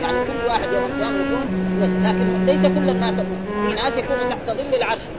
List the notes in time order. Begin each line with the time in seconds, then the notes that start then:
0.00 B3
0.26 A#3
0.61 B3
0.89 C#4
1.46 F#3
3.45 G#3
3.74 A#3
4.05 B3